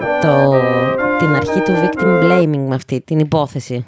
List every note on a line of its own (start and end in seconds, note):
0.00 0.49 B3
0.00 0.51 D4
0.00 0.49 D5
0.00 0.48 G5
0.49 0.97 C4
0.49 0.99 G4
0.49 1.22 C5
0.49 0.97 D#5
0.97 1.47 D4
0.97 1.46 F4
0.97 1.45 F5
1.23 1.96 A#4
1.46 1.71 D#4
1.46 1.97 D#4
1.46 1.94 G5
1.71 1.95 D4
1.95 2.42 A3
1.95 2.42 C4
1.95 2.42 C5
1.95 2.42 F5